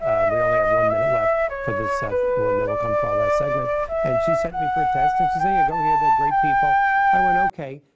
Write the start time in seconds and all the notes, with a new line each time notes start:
0.00 E5
0.29 D#5
0.88 E5
1.49 C#5
2.09 B4
2.66 D5
3.88 E5
4.51 F#5
5.39 G5
5.70 A5
6.30 G5